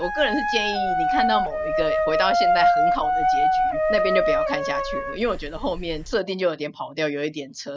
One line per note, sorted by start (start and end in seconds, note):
0.00 0.73 G#5
0.73 1.47 F#5
1.49 2.22 D#5
2.22 2.96 F5
2.99 3.72 F#5
3.72 4.45 D#5
4.45 5.20 C#5